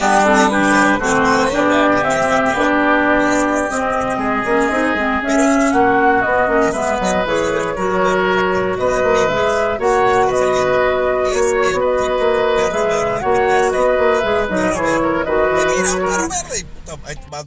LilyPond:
<<
  \new Staff \with { instrumentName = "flute" } { \time 4/4 \tempo 4 = 118 g'8 a'8 b'4 c''4 d''4 | e''4 d''2~ d''16 dis''8.~ | dis''2~ dis''16 e''4 fis''8.~ | fis''16 dis''4 e''8 dis''8 cis''4.~ cis''16~ |
cis''4~ cis''16 dis''4 e''4 fis''8.~ | fis''16 dis''2 cis''4 dis''8.~ | dis''4 e''4 fis''4 dis''4 | e''8 dis''8 cis''4 dis''4 cis''4 | }
  \new Staff \with { instrumentName = "oboe" } { \time 4/4 d'4 g'4 fis'4 g'4~ | g'1~ | g'16 gis'2. fis'8.~ | fis'4~ fis'16 b'2 ais'8.~ |
ais'4~ ais'16 b'2 cis''8.~ | cis''16 b'2 cis''4 b'8.~ | b'2 cis''4 b'4~ | b'4 gis'8 ais'8 b'4. ais'8 | }
  \new Staff \with { instrumentName = "clarinet" } { \time 4/4 b8 c'8 d'4 c'4 d'4 | c'4 d'2~ d'16 c'8.~ | c'8. cis'8 dis'8 c'8 cis'4.~ cis'16~ | cis'16 b8 cis'8 b4 gis'4 fis'8.~ |
fis'2~ fis'16 gis'4 fis'8.~ | fis'1~ | fis'4 gis'4 fis'2 | gis'8 dis'8 e'4 fis'4.~ fis'16 e'16 | }
  \new Staff \with { instrumentName = "bassoon" } { \time 4/4 g2 a4 b4 | c'4 b2~ b16 c'8.~ | c'16 gis8 ais8 c'8 gis8 cis'4 ais8.~ | ais16 b8 ais8 gis8 fis8 e4 fis8.~ |
fis4~ fis16 b8 ais8 gis4 ais8.~ | ais16 b2 ais8. b4 | ais4 gis4 ais4 b8 ais8 | gis8 fis8 e4 dis8 e8 fis4 | }
>>